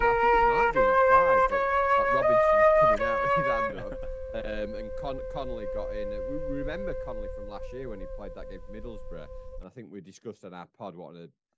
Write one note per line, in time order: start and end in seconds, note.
0.00 0.72 A#4
0.74 1.48 C5
1.50 2.22 C#5
2.22 2.96 D#5
2.98 3.71 C#5
3.71 9.63 C5